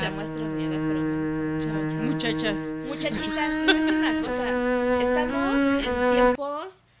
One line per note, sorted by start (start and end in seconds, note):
0.00 3.16 D#3
3.18 4.23 D#4
4.26 5.29 B3
5.29 5.82 C#4
5.83 6.35 B3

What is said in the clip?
demuestro mi edad, pero me gusta decir Chavas, chavas. muchachas. Muchachitas, les voy a decir una cosa. Estamos en tiempos